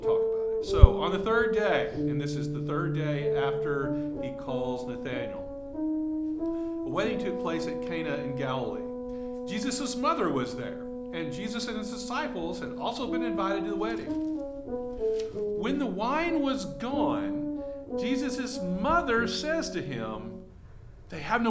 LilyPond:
\new Staff \with { instrumentName = "tuba" } { \time 4/4 \tempo 4 = 94 a4 g4 a4 d4~ | d4 a4 d'8 cis'8 b4 | cis'4 dis'4 e'4 b4~ | b1~ |
b1~ | b8 e'4. dis'8 cis'8 b8 a8 | gis8 fis4 cis'4 d'4 cis'8 | b4 cis'4 fis2 | }